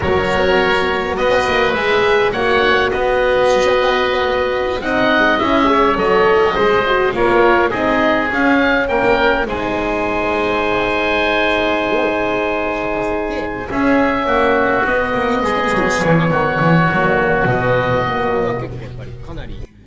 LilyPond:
<<
  \new Staff \with { instrumentName = "oboe" } { \time 4/4 \tempo 4 = 103 cis''2 dis''4 e''4 | fis''4 dis''2.~ | dis''16 fis''4 e''4 dis''4.~ dis''16~ | dis''16 cis''4 dis''4 f''4 g''8.~ |
g''16 gis''2.~ gis''8.~ | gis''2.~ gis''8 e''8~ | e''4. dis''2 cis''8~ | cis''2 dis''2 | }
  \new Staff \with { instrumentName = "oboe" } { \time 4/4 ais'2 b'2 | cis''4 b'2.~ | b'16 dis''4. cis''4. c''8.~ | c''16 ais'4 gis'2 ais'8.~ |
ais'16 c''2.~ c''8.~ | c''2.~ c''8 gis'8~ | gis'8 fis'2 gis'4. | fis'1 | }
  \new Staff \with { instrumentName = "horn" } { \time 4/4 fis'2. gis'4 | fis'1~ | fis'16 dis'4 e'8 gis'8 a'4 gis'8 fis'16~ | fis'16 f'4 dis'4 cis'4.~ cis'16~ |
cis'16 dis'2.~ dis'8.~ | dis'2.~ dis'8 cis'8~ | cis'4. b2~ b8~ | b4 ais4 b4 ais4 | }
  \new Staff \with { instrumentName = "double bass" } { \time 4/4 fis2 b8 ais8 gis4 | ais4 b2.~ | b16 c'4 cis'4 fis4 gis8.~ | gis16 ais4 c'4 cis'4 ais8.~ |
ais16 gis2.~ gis8.~ | gis2.~ gis8 cis'8~ | cis'8 ais4 b8 ais8 gis8 fis8 e8 | dis8 e8 fis4 b,2 | }
>>